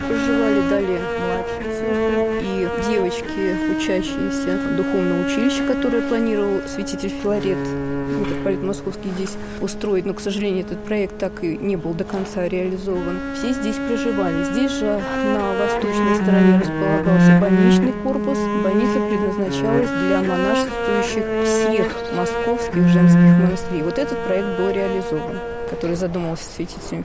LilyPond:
\new Staff \with { instrumentName = "cello" } { \time 4/4 \tempo 4 = 74 cis'4 ais4 a4 ais4 | dis'4 cis'2.~ | cis'4 cis2 gis4~ | gis1 |
cis'2~ cis'8 c'8 ais8 gis8 | fis8 dis8 f8 fis8 gis2 | cis8 cis'8 c'8 ais8 a4 ais4 | f4 ais2. | }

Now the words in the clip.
проживали, далее младшие сестры. И девочки, учащиеся духовного училища, которое планировал святитель Филарет митрополит Московский здесь устроить, но, к сожалению, этот проект так и не был до конца реализован. Все здесь проживали. Здесь же на восточной стороне располагался больничный корпус. Больница предназначалась для монашествующих всех московских женских монастырей. Вот этот проект был реализован который задумался святителем